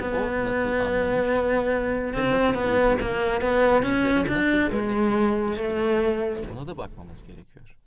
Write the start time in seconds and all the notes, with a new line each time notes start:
0.00 B3
2.14 C4
2.54 B3
3.01 A#3
3.41 B3
3.82 C#4
4.28 D4
4.71 G#3
5.57 A3